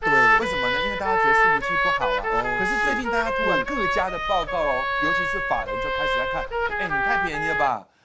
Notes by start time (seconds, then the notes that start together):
0.02 A4
0.41 B4
1.04 A4
1.61 C#5
2.00 B4
2.23 A4
2.43 G#4
3.04 A#4
3.25 C5
3.65 C#5
4.07 D#5
4.46 C#5
5.66 C5
6.50 A#4
6.69 G#4
6.89 G4
7.32 G#4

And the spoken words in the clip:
对，为什么呢？因为大家觉得伺服器不好啊。哦。可是最近大家突然各家的报告哦，尤其是法人就开始在看，哎，你太便宜了吧？